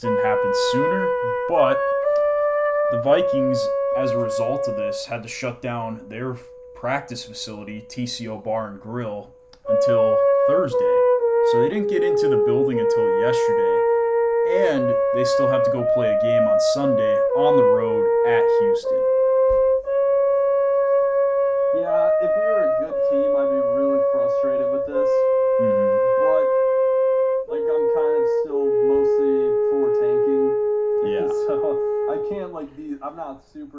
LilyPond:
\new Staff \with { instrumentName = "horn" } { \time 4/4 \tempo 4 = 59 b'4. cis''8 d''4 cis''4~ | cis''4 b'2.~ | b'4. cis''4 b'8 ais'8 gis'8~ | gis'8 ais'2 cis''4 dis''8~ |
dis''8 cis''8 b'8 ais'4 c''4 cis''8~ | cis''4. dis''4 cis''4.~ | cis''8 c''2~ c''8 ais'4 | gis'1 | }